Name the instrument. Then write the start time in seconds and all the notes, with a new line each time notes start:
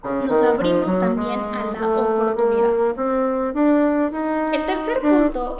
bassoon
0.03 C#3
0.28 D#3
0.60 F3
0.85 F#3
1.15 G#3
1.78 A3
2.35 A#3
2.96 C4
3.53 D4
4.11 D#4
5.02 D4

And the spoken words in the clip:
nos abrimos también a la oportunidad. El tercer punto